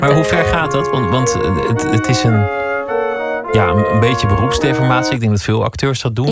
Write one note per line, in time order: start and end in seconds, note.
0.00 0.58 G#3
0.00 0.29 G#4
0.00 0.60 C5
0.00 0.60 D#5
0.31 0.59 F#4
0.60 1.17 C#3
0.60 1.74 F4
0.60 1.17 G#4
0.60 1.75 C#5
1.17 1.74 A#3
1.17 2.02 A#4
1.74 2.31 D#4
1.74 2.32 F#4
1.74 2.27 F#5
2.02 2.31 C5
2.27 2.88 C#4
2.27 2.87 G#4
2.27 3.46 C#5
2.27 2.84 F5
2.87 3.46 A#3
2.87 3.15 A4
2.87 3.44 F#5
3.18 3.43 D#4
3.43 4.02 A3
3.43 4.57 F4
3.43 4.03 C5
3.43 3.75 F5
3.76 4.02 D#5
4.02 4.58 A#3
4.02 4.88 A#4
4.02 4.59 C#5
4.58 5.15 D#4
4.58 5.16 D#4
4.58 5.17 F#5
4.88 5.17 C5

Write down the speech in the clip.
Maar hoe ver gaat dat? Want, want het, het is een, ja, een, een beetje beroepsdeformatie. Ik denk dat veel acteurs dat doen.